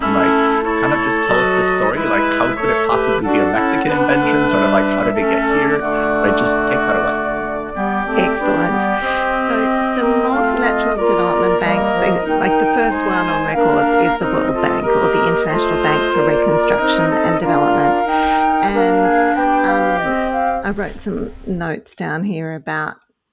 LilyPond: <<
  \new Staff \with { instrumentName = "flute" } { \time 4/4 \tempo 4 = 93 a'4 cis''4 dis''4 e''4~ | e''4 fis''2 e''4~ | e''8 d''2.~ d''8~ | d''2 dis''2 |
f''8 dis''8 d''4 dis''4 g''4 | gis''4 f''4 dis''2~ | dis''4 d''4 dis''4 f''4 | g''4 f''4 g''8 f''8 dis''8 f''8 | }
  \new Staff \with { instrumentName = "oboe" } { \time 4/4 e'4 a'2 b'4 | cis''8 b'8 a'4 b'2 | a'4 fis'2. | g'1 |
f'4 ais'2. | c''4 ais'4. a'8 ais'4 | c''4. ais'4 a'8 ais'4~ | ais'4. gis'8 g'2 | }
  \new Staff \with { instrumentName = "clarinet" } { \time 4/4 cis'4 e'4 fis'4 e'4 | a'8 g'8 fis'8 e'8 d'2 | cis'4 a2. | b8 c'8 d'8 b8 c'2~ |
c'4 f'4 ais4 dis'4~ | dis'4 d'4 dis'8 f'8 g'4 | f'2 dis'4 f'4 | dis'4 d'2 c'4 | }
  \new Staff \with { instrumentName = "bassoon" } { \time 4/4 a2 fis4 gis4 | a4 d'8 cis'8 b8 a8 g4 | a4 d2. | g8 a8 b8 g8 c'4. ais8 |
a4 ais4 g8 f8 dis4 | gis4 ais4 c'4 ais4 | a4 ais4 c'4 d'4 | dis'4 ais4 b4 c'4 | }
>>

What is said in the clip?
And like, kind of just tell us this story. Like, how could it possibly be a Mexican invention? Sort of like, how did it get here? Right? Just take that away. Excellent. So the multilateral development banks, they like the first one on record is the World Bank or the International Bank for Reconstruction and Development, and um, I wrote some notes down here about